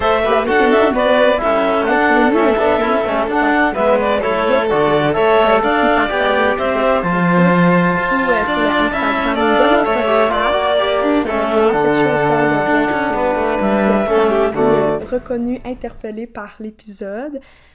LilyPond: <<
  \new Staff \with { instrumentName = "clarinet" } { \time 4/4 \tempo 4 = 128 e''4 fis''8 e''8 d''4 e''4 | fis''4 e''2 fis''4 | e''8 d''8 cis''4 d''4 e''4 | f''4 g''4 e''4 a''4~ |
a''1 | f''4 e''4 d''2 | e''4 fis''2.~ | fis''4 e''2 d''4 | }
  \new Staff \with { instrumentName = "violin" } { \time 4/4 c''8 b'8 a'4 b'4 a'4~ | a'1 | b'4 a'2 cis''4 | d''2 c''2~ |
c''2 d''4 e''4 | d''4 cis''4 d''4. d'8 | a'1 | b'2 a'8 g'8 fis'4 | }
  \new Staff \with { instrumentName = "trombone" } { \time 4/4 a'8 g'8 fis'2 e'4 | d'4 cis'8 d'8 e'8 cis'8 d'4 | b4 e'4 fis'4 a'4~ | a'4 g'2 f'4~ |
f'2. e'4 | a'4. g'8 f'8 fis'8 g'4 | cis'4 d'2.~ | d'2 cis'4 a4 | }
  \new Staff \with { instrumentName = "cello" } { \time 4/4 a4 d'4 b4 cis'4 | d'4 a8 b8 cis'8 a8 d'4 | gis4 a4 d4 a4 | d'4 b4 c'4 f4~ |
f4 f'4 d'4 cis'4 | d'4 a4 ais2 | a4 d2 d'8 cis'8 | b8 a8 g4 a4 d4 | }
>>